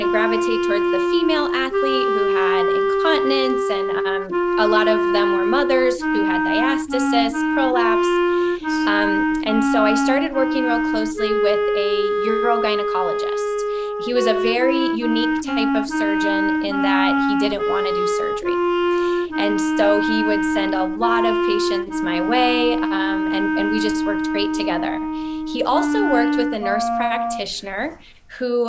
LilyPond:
\new Staff \with { instrumentName = "clarinet" } { \time 4/4 \tempo 4 = 70 f'2 g'2~ | g'4 f'2 dis'4 | cis'8 dis'8 f'4 dis'4 cis'4 | dis'4 gis'2.~ |
gis'8 fis'8 e'8 dis'8 cis'8 dis'4 cis'8~ | cis'8 gis'4 f'4 dis'4.~ | dis'8 f'4 dis'2~ dis'8~ | dis'2 d'4 ais4 | }